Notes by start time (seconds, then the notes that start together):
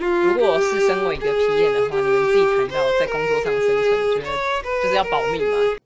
0.00 F4
0.39 G4
1.20 G#4
1.91 G4
2.70 C5
3.06 A#4
3.44 G#4
4.24 C#5
4.63 B4
5.02 A#4
5.39 G#4